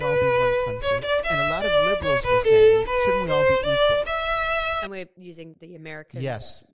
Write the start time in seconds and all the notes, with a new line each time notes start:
0.00 B4
0.81 C#5
1.02 D5
1.23 E5
1.60 D5
2.02 C#5
2.23 B4
2.44 A4
2.86 B4
3.27 C5
3.63 D5
4.06 E5